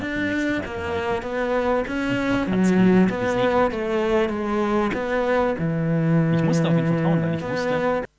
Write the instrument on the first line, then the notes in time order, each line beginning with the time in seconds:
cello
0.00 D4
0.65 A#3
1.22 B3
1.87 C#4
2.46 F#3
3.09 B3
3.71 A3
4.29 G#3
4.93 B3
5.58 E3
7.40 B3